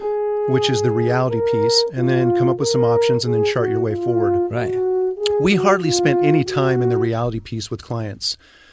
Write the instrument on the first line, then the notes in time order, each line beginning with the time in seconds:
horn
0.00 G#4
1.28 A#4
1.96 F4
2.58 A#4
3.23 G#4
3.55 F#4
3.88 F4
4.53 F#4
5.16 G#4
5.51 F#4
5.81 F4
6.44 F#4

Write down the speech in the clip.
which is the reality piece, and then come up with some options and then chart your way forward. Right. We hardly spent any time in the reality piece with clients.